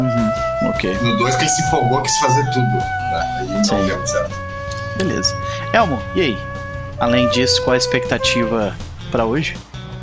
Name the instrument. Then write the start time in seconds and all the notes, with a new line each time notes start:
flute
0.00 E5
0.83 C#5
1.22 F#5
2.04 A5
2.44 F#5
3.46 E5
3.69 D5
3.87 C#5
4.06 D5
4.29 C#5
6.97 D5
7.33 B4
8.18 C5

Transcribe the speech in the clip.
Uhum. Ok, No 2 que ele se empolgou, quis fazer tudo. Né? Aí não Sim. deu certo. beleza. Elmo, e aí? Além disso, qual a expectativa pra hoje?